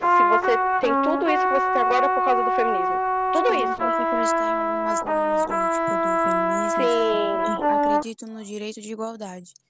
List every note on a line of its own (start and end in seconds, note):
0.01 0.42 F4
0.42 0.83 F#4
0.83 1.25 C#4
1.25 3.79 F#4
3.79 5.06 E4
5.07 5.49 D#4
5.50 7.61 E4
7.61 8.03 D4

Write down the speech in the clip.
Se você tem tudo isso que você tem agora é por causa do feminismo. Tudo eu isso. Você acreditar em algumas normas do tipo do feminismo? Sim. Tipo, acredito no direito de igualdade.